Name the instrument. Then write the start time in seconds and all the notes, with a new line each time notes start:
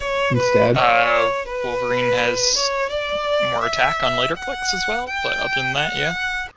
violin
0.00 C#5
0.34 B4
0.74 C#5
1.45 B4
2.55 C#5
2.89 D5
3.60 E5
4.36 F#5
5.06 G5
5.76 F#5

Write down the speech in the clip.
instead? Uh, Wolverine has more attack on later clicks as well, but other than that, yeah,